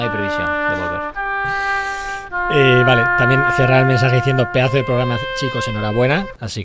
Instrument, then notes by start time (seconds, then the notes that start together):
oboe
0.00 D4
1.14 G4
2.30 F4
4.60 C5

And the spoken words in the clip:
hay previsión de volver. Eh, vale, también cerrar el mensaje diciendo pedazo de programa, chicos, enhorabuena. Así